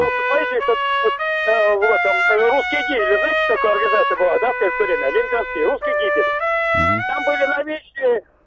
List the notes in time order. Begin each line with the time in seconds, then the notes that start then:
0.00 B4
0.59 C#5
1.18 D#5
1.81 F5
2.37 F#5
2.98 D#5
3.55 C#5
4.16 B4
5.81 D5
6.40 E5
6.99 F#5